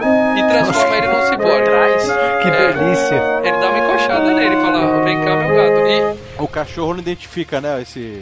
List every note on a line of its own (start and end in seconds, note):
0.00 0.71 C4
0.00 0.68 D#4
0.00 0.70 D#5
0.00 0.68 G#5
0.69 1.37 C#4
0.69 1.06 F4
0.69 1.37 C#5
0.69 1.37 F5
1.06 1.40 F#4
1.37 2.03 G#3
1.37 2.75 G#4
1.37 2.05 C5
1.37 2.06 D#5
2.03 2.71 C#4
2.03 2.40 C#5
2.03 2.74 F5
2.42 2.75 C5
2.74 4.12 A#3
2.74 3.10 C#4
2.74 4.78 C#5
2.74 3.42 F#5
3.10 3.42 D#4
3.42 4.11 F4
3.42 4.09 G#5
4.09 4.43 D#4
4.09 4.78 D#4
4.09 4.78 F#5
4.43 4.77 F4
4.77 5.46 D#3
4.77 5.45 F#4
4.77 5.12 C5
4.77 6.17 D#5
5.18 5.44 A#4
5.44 6.15 G#3
5.44 6.15 G#4
5.44 6.13 C5